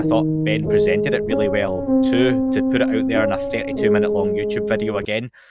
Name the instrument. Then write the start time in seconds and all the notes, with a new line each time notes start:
tuba
0.00 D#3
0.65 G#3
1.29 C#4
1.86 C4
3.14 C#4
3.76 G#3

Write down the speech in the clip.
I thought Ben presented it really well too. To put it out there in a 32 minute long YouTube video again,